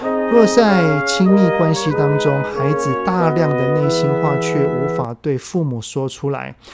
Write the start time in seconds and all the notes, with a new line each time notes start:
0.00 C4 D#4 G#4 D#5
0.65 C#4 F5
1.24 G3 A#3 A#4 D#5
1.74 C#5
1.89 G#3 D#4 G#4 B4
2.53 A#3 C#4 C#5
2.87 F#4
3.17 B3 D#5
3.79 E3 G#4 E5